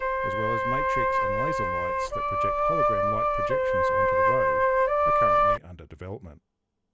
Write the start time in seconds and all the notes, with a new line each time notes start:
0.00 C5
2.11 D5
3.49 C5
4.87 D5